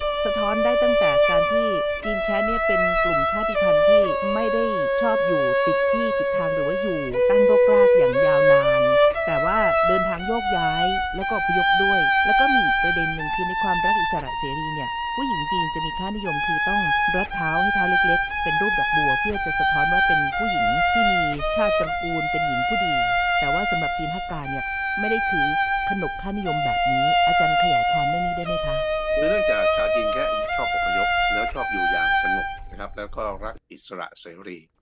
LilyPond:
\new Staff \with { instrumentName = "violin" } { \time 4/4 \tempo 4 = 59 d''2 e''4. d''8 | cis''2. b'4 | cis''8 d''8 e''4 fis''4 g''4~ | g''4 a''4 ais''2 |
gis''4 g''4 gis''4 g''4 | f''4 dis''8 f''2~ f''8 | g''2 f''2 | dis''2 f''4 g''4 | }